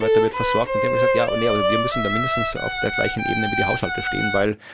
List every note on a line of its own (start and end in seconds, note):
0.00 0.30 A4
0.32 0.64 B4
0.66 1.27 C5
1.27 1.90 D5
1.90 2.54 E5
2.55 3.17 F#5
3.17 3.81 G5
3.81 4.45 F#5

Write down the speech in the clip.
weiter wird versorgt. Und die haben gesagt, ja, aber nee, aber wir müssen da mindestens auf der gleichen Ebene wie die Haushalte stehen, weil,